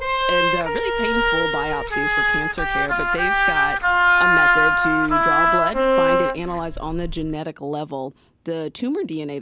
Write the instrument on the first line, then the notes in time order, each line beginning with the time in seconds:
oboe
0.00 C5
0.65 A#4
1.90 G#4
2.57 G4
2.88 F4
3.16 G4
3.82 F4
5.09 E4
5.73 C4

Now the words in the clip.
and uh, really painful biopsies for cancer care, but they've got a method to draw blood, find and analyze on the genetic level the tumor DNA